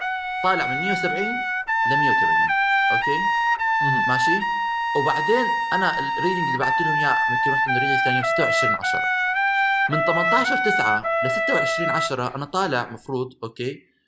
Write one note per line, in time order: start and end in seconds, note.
0.00 1.65 F#5
1.67 2.48 A5
2.48 3.02 G5
3.02 3.57 A#5
3.59 4.40 A5
4.40 6.60 A#5
6.61 7.67 A5
7.67 8.22 G5
8.22 8.77 E5
8.81 9.35 F#5
9.35 9.90 G5
9.91 10.44 E5
10.44 10.99 F#5
11.03 12.13 E5